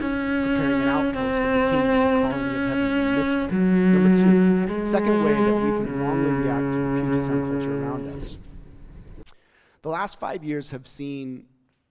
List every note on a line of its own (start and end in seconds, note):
0.00 1.14 C#4
1.14 2.30 C4
2.30 3.48 C#4
3.50 4.67 F#3
4.67 5.84 G#3
5.84 8.20 C#3